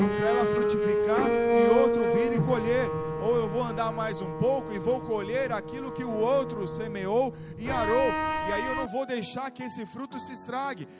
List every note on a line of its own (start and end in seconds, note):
0.00 1.18 G#3
1.21 2.37 A#3
2.37 7.67 D#3
7.69 8.86 D#4